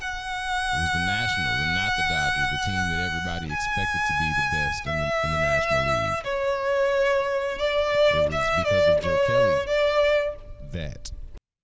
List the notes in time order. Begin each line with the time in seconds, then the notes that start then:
0.00 F#5
3.49 G#5
4.85 E5
6.24 C#5
7.58 D5
8.31 E5
8.64 D5
9.02 C#5
9.66 D5